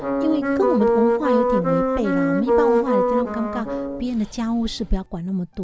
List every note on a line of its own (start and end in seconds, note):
0.00 0.40 C#3
0.40 0.60 C#4
0.60 0.78 B3
0.78 1.19 A#3
1.21 1.61 B3
1.63 2.02 C4
2.02 2.42 C#4
2.46 2.84 A#3
2.84 3.24 B3
3.24 3.63 G#3
3.63 4.04 C#3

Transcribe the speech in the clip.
因为跟我们的文化有点违背啦，我们一般文化的这种尴尬，别人的家务事不要管那么多。